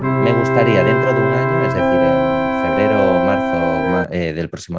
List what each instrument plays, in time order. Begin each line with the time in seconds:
0.00 tuba C3, trombone E4, horn G4, trumpet C5
1.75 tuba C4, horn C5, trumpet G5
3.79 horn A#4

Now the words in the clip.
me gustaría dentro de un año, es decir, en febrero o marzo eh, del próximo